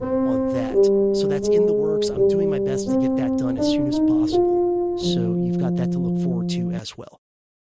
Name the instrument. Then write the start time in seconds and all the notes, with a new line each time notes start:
tuba
0.01 C4
0.72 G3
1.41 G#3
2.15 G3
2.86 C4
3.57 D4
3.92 D#4
4.32 F4
5.02 F3